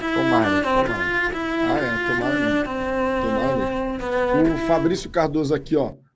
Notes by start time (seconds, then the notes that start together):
0.00 E4
0.43 D4
0.64 C4
0.87 F4
1.32 E4
1.79 F4
2.21 D4
2.65 C4
4.00 B3
4.48 E4